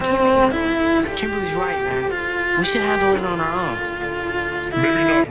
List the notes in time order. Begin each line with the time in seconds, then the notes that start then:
0.00 C4
0.51 E4
1.06 G4
2.11 F4
2.63 G4
3.17 F4
4.71 E4